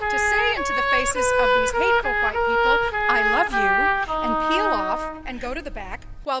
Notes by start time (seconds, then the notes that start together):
0.00 G#4
0.56 C#5
1.14 B4
1.73 A#4
2.03 G#4
2.33 A#4
2.92 G#4
3.51 G4
4.06 D#4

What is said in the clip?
to say into the faces of these hateful white people, I love you, and peel off and go to the back while